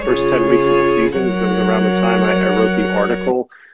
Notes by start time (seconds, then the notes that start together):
0.00 F4 G#4 C#5
0.07 C#3
1.12 F#3 A#4 C#5 F#5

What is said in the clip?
first 10 weeks of the season because that was around the time I, I wrote the article.